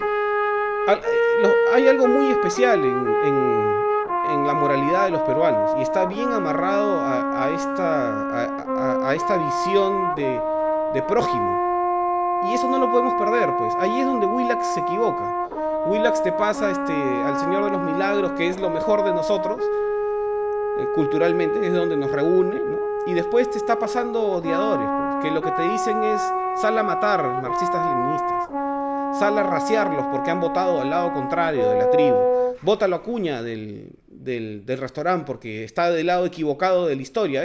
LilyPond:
\new Staff \with { instrumentName = "trombone" } { \time 4/4 \tempo 4 = 59 gis'4 ais'4 gis'8 g'8 gis'4 | f'4 dis'4 cis'2~ | cis'8 c'8 f'4 dis'4 f'4~ | f'2.~ f'16 dis'8.~ |
dis'16 cis'2 dis'4 gis'8.~ | gis'1 | cis'4 fis'2 f'4 | cis'2. b4 | }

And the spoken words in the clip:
Hay algo muy especial en, la moralidad de los peruanos y está bien amarrado a, esta, visión de, prójimo. Y eso no lo podemos perder, pues. Ahí es donde Willax se equivoca. Willax te pasa este, al Señor de los Milagros, que es lo mejor de nosotros, eh, culturalmente, es donde nos reúne. Y después te está pasando odiadores, pues, que lo que te dicen es, sal a matar marxistas-leninistas, sal a raciarlos porque han votado al lado contrario de la tribu, vótalo a cuña del, del, restaurante porque está del lado equivocado de la historia.